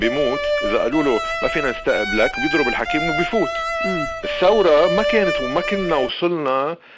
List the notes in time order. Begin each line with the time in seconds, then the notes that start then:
0.01 D5
0.91 E5
1.87 F#5
2.32 G5
2.84 F5
3.30 E5
4.22 D5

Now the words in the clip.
بيموت إذا قالوا له ما فينا نستقبلك بيضرب الحكيم وبيفوت. مم. الثورة ما كانت وما كنا وصلنا